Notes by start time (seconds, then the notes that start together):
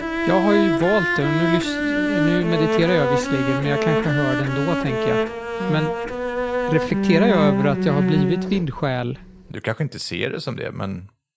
0.00 E4
0.83 F4
1.21 E4
1.63 D4
2.42 A3
2.83 B3
3.23 C#4
3.63 A3
4.05 D4
4.47 C#4
4.86 A3
5.27 A#3
6.08 B3
6.90 G3
7.70 F#3